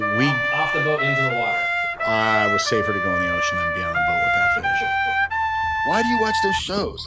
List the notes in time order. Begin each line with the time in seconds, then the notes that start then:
0.00 D5
0.97 E5
1.30 F5
1.99 E5
2.65 D5
3.94 F5
4.62 G5
5.30 A5